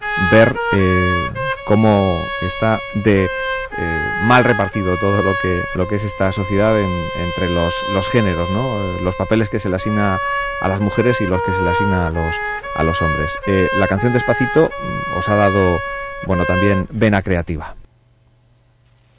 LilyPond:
\new Staff \with { instrumentName = "oboe" } { \time 4/4 \tempo 4 = 114 gis'4 ais'8 cis''4 c''8 cis''4~ | cis''2 c''4 gis'4~ | gis'4 cis''2 c''4~ | c''1~ |
c''2~ c''8 cis''4.~ | cis''8 c''4 ais'4. gis'4 | cis''4. c''4 gis'4. | cis''2. c''4 | }